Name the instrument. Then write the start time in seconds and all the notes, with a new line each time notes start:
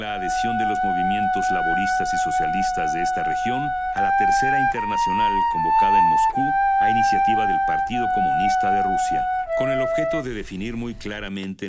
flute
0.00 F#5
3.94 G5
4.74 A#5
5.53 A5
6.33 G5
7.89 F#5
9.45 E5